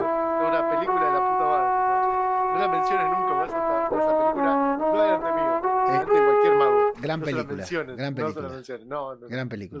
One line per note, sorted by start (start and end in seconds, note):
0.00 0.86 E4
0.86 3.47 F#4
3.47 3.91 E4
3.93 4.34 D#4
4.34 4.78 C#4
4.78 5.20 D#4
5.20 5.62 E4
5.62 6.06 F#4
6.07 6.94 G#4